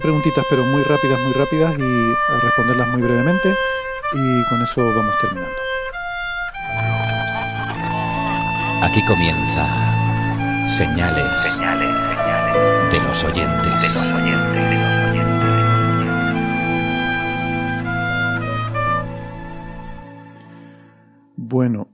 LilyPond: \new Staff \with { instrumentName = "oboe" } { \time 4/4 \tempo 4 = 101 c''2. d''4~ | d''4 c''4.~ c''16 d''16 e''4 | d''4 c''4 f''4 g''4~ | g''4 a''2.~ |
a''4. g''4 f''4 e''8~ | e''8 d''2 e''4 f''8~ | f''8 g''4 e''4. f''8 g''8~ | g''2 f''4 dis''8 d''8 | }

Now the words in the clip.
preguntitas, pero muy rápidas, muy rápidas, y a responderlas muy brevemente. Y con eso vamos terminando. Aquí comienza señales, señales, señales de los oyentes. De los oyentes, de los oyentes. Bueno,